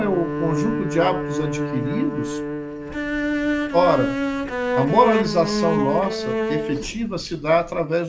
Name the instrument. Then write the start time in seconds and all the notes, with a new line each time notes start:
cello
0.00 D3
2.93 D4
3.69 C#4
4.49 B3
4.87 A3
5.24 G#3
6.04 A3